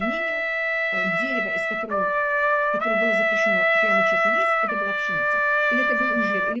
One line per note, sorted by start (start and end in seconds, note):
0.00 1.87 E5
1.89 2.80 D5
2.80 4.67 E5
4.67 6.55 D5